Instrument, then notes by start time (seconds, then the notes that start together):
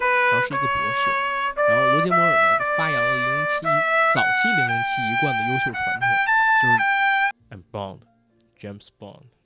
trumpet
0.00 B4
0.51 C#5
1.56 D5
2.10 E5
2.59 D5
3.64 E5
4.16 F#5
4.68 G5
5.72 F#5
6.00 G5
6.26 A5
6.78 G5